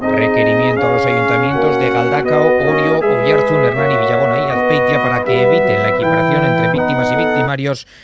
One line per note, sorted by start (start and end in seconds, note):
0.00 0.74 C4
0.00 0.75 D#4
0.00 1.51 G#4
0.00 0.76 D#5
0.74 1.49 C#4
0.74 2.25 C#4
0.74 1.49 F5
1.49 2.23 A#3
1.49 3.01 F#4
1.49 2.24 F#5
2.23 2.60 B3
2.23 2.63 B3
2.23 3.00 D#5
2.63 3.01 A#3
2.63 3.00 C#4
3.00 3.75 G#3
3.00 3.75 G#4
3.00 3.73 B4
3.00 4.49 E5
3.73 4.50 A#3
3.73 5.24 F#4
3.73 4.48 C#5
4.49 5.26 B3
4.49 7.13 B4
4.49 5.24 D#5
5.24 5.62 G3
5.24 5.99 B3
5.24 6.00 E5
5.62 6.00 F#3
5.99 6.73 E3
5.99 6.74 E4
5.99 6.76 G5
6.73 7.48 B3
6.73 7.49 D#4
6.73 7.49 F#5
7.13 7.49 A4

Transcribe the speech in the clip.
Requerimiento a los ayuntamientos de Galdacao, Orio, Oyarzun, Hernán y Villabona y Azpeitia para que eviten la equiparación entre víctimas y victimarios